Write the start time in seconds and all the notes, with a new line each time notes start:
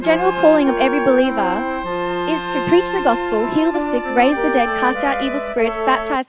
0.00 F3 F4 C5 G#5
0.60 A#3 C#5 G5
1.21 C4 E4 C5
1.83 F3 F4 A5
3.11 F4
3.38 E4
3.71 D4 D5
4.03 C4
4.31 A#3 G4 G5
4.63 A3 A4
4.92 G#3 B4 F5
5.23 E5
5.56 A3 A4 C#5